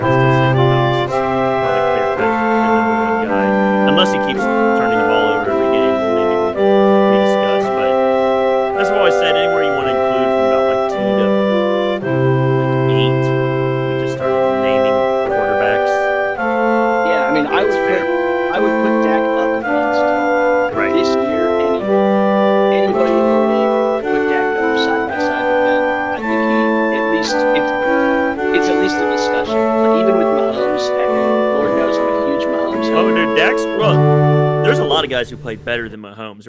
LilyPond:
<<
  \new Staff \with { instrumentName = "clarinet" } { \time 4/4 \tempo 4 = 55 c''8 d''8 e''4 f''4 g''4 | f''4 e''4 d''4 e''4 | f''4 e''4 d''4 c''4~ | c''4 e''4 g''4 f''4 |
g''2 f''4 e''4 | d''4 e''4 fis''4 g''4 | a''4 g''4 fis''4 e''4 | d''2 cis''4 d''4 | }
  \new Staff \with { instrumentName = "horn" } { \time 4/4 g'4 c''2 b'4 | a'4 g'8 a'8 b'4 c''4 | d''4 c''4 b'4 g'4~ | g'4 c''4 d''4 c''4 |
b'4 c''4 d''8 b'8 g'8 a'8 | b'4 c''8 b'8 a'4 b'4 | cis''4 b'4 a'8 b'8 cis''4 | b'2 a'2 | }
  \new Staff \with { instrumentName = "saxophone" } { \time 4/4 e'8 f'8 g'4 a'4 d'4 | c'8 d'8 e'8 f'8 g'2~ | g'2~ g'8 f'8 e'4~ | e'4 g'2 a'4 |
g'8 f'8 e'4 d'4 e'8 f'8 | g'2 fis'8 e'8 d'4 | e'4 d'8 e'8 fis'8 gis'8 a'8 g'8 | fis'4 e'2 fis'4 | }
  \new Staff \with { instrumentName = "double bass" } { \time 4/4 c4 c'8 b8 a4 g4 | a8 b8 c'4 g4 c'4 | b4 c'4 g4 c4~ | c4 c'4 b4 a4 |
e'4 a4 b4 c'4 | g4 a4 d'8 c'8 b4 | a4 b8 cis'8 d'4 a4 | b8 a8 gis4 a4 d4 | }
>>